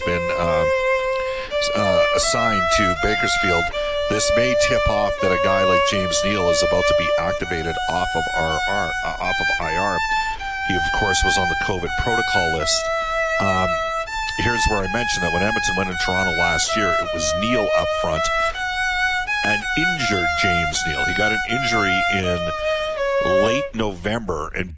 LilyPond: \new Staff \with { instrumentName = "violin" } { \time 4/4 \tempo 4 = 81 c''2 d''4 e''4 | f''4 d''2 cis''4 | d''2 fis''2~ | fis''8 g''8 a''4 g''2 |
fis''4 e''2 a''4 | gis''4. fis''4 e''8 dis''4~ | dis''8 e''8 fis''4 gis''8 fis''8 f''4 | fis''4 f''4 dis''4 cis''4 | }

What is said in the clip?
been, um, uh, assigned to Bakersfield, this may tip off that a guy like James Neal is about to be activated off of RR, uh, off of IR. He, of course, was on the COVID protocol list. Um, here's where I mentioned that when Edmonton went in Toronto last year, it was Neal up front, an injured James Neal. He got an injury in late November and